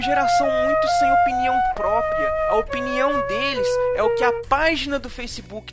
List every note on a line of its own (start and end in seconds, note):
0.00 0.21 F#5
0.21 0.43 F5
0.43 0.86 D#5
0.86 1.28 F5
1.28 1.73 F#5
1.75 2.65 D#5
2.68 3.54 C#5
3.54 3.98 B4
4.01 4.46 A#4